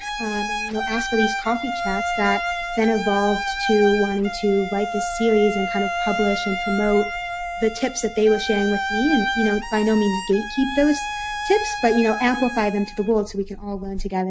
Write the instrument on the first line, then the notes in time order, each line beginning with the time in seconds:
violin
0.00 G#5
0.74 G5
1.44 F5
2.80 G5
4.24 F5
8.24 G5
9.62 A#5
10.32 G#5